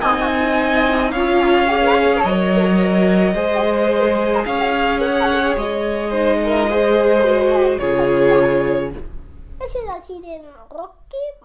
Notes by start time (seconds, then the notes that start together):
0.00 C4 D#4 D#5 G#5
1.11 C#4 F4 C#5 F5
1.66 G#4
2.23 F#3 A#4 D#5
3.34 G#3 G#4 C5
4.44 C#4 C#5 F5
4.99 F#5
5.56 G#3 D#5
6.09 D#4 C5
6.44 A#4
6.70 G#4 C5
7.23 F#4
7.79 C#3 F4 G#4 C#5